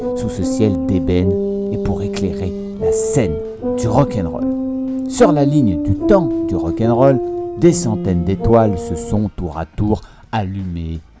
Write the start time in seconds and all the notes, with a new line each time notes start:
0.00 B3
0.41 C4
1.21 G3
2.79 A3
3.61 B3
4.39 C4
5.19 D4
6.00 E4
6.82 F4
7.63 F3
8.39 A#3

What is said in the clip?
sous ce ciel d'ébène et pour éclairer la scène du rock'n'roll. Sur la ligne du temps du rock'n'roll, des centaines d'étoiles se sont tour à tour allumées